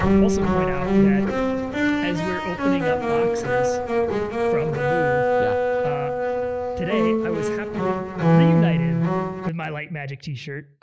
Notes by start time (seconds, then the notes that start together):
0.00 G3
0.44 F#3
0.85 G3
1.29 C4
1.73 D4
2.15 D#4
2.58 C#4
2.80 B3
3.00 A#3
3.45 B3
3.87 A#3
4.10 G#3
4.31 A#3
4.75 B3
6.90 A3
7.33 G#3
7.77 F#3
8.21 E3
9.05 F#3